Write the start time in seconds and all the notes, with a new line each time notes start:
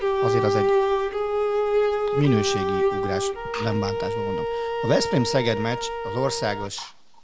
0.00 G4
1.12 G#4
2.25 G4
3.34 A#4